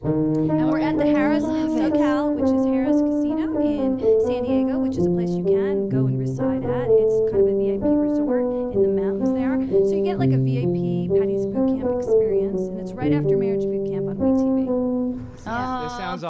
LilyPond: \new Staff \with { instrumentName = "tuba" } { \time 4/4 \tempo 4 = 127 dis4 dis'4 d'4 dis'4 | d'4 c'4 d'4 dis'8 d'8 | c'8 a8 b8 c'4 f4 g8~ | g8 c4 c'8 b8 a4 g8~ |
g8 d'4 b4 g4 c'8~ | c'8 g4 c4 f4 g8~ | g8 c'8 b8 a8 g8 fis4 d8 | g2 c'4 b4 | }